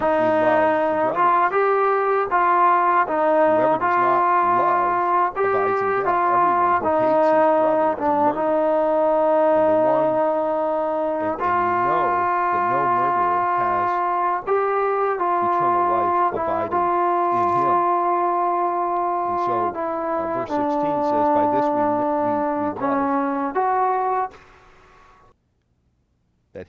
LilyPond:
\new Staff \with { instrumentName = "trombone" } { \time 4/4 \tempo 4 = 79 dis'4. f'8 g'4 f'4 | dis'4 f'2 g'4 | f'4 dis'4. d'8 dis'4~ | dis'2. f'4~ |
f'2. g'4 | f'4. e'8 f'2~ | f'2 e'4 d'4~ | d'2 cis'4 fis'4 | }